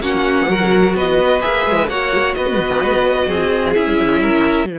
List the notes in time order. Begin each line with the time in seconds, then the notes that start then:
0.00 A#3 C#4 F#4 F#5
0.48 F#3 F#4 A#4
0.94 B3 B4 D#5
1.41 A#3 G#4 E5
1.66 G#3
1.87 A#3 F#4 C#5 F#5
2.34 B3 B4 D#5
3.27 C4 G#4
3.74 C#4 E4 E5
4.21 A#4